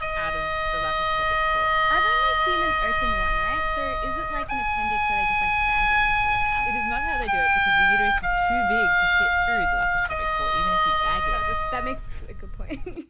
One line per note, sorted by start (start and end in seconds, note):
0.00 4.45 D#5
4.48 7.27 G#5
7.27 8.20 G5
8.22 10.09 F5
10.09 11.96 D#5